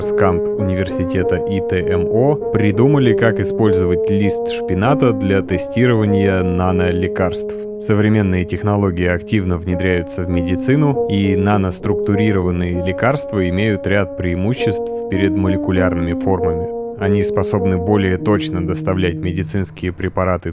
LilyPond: \new Staff \with { instrumentName = "tuba" } { \time 4/4 \tempo 4 = 99 gis4 cis'8 c'8 ais4 gis4 | ais8 gis8 g4 a4 ais4 | c'4 cis'4 ais4 gis4~ | gis1 |
cis'4 c'4 ais8 gis8 fis8 gis8 | ais8 fis8 cis'2. | ais4 dis'8 d'8 c'4 ais4 | gis4 ais4 dis2 | }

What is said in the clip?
СКАМТ университета ИТМО придумали, как использовать лист шпината для тестирования нанолекарств. Современные технологии активно внедряются в медицину, и наноструктурированные лекарства имеют ряд преимуществ перед молекулярными формами они способны более точно доставлять медицинские препараты